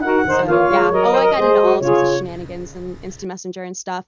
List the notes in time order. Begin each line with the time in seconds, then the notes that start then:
0.00 D#4 F#4 A#4 F#5
0.24 D#3 D#4 C5
0.46 A#3 F4 C#5 F5
0.70 G#3
0.91 F#3 A#4 D#5
1.11 C5
1.22 A#4
1.36 G#3 G#4 C5
1.60 F#4
1.79 C#3 F4 G#4 C#5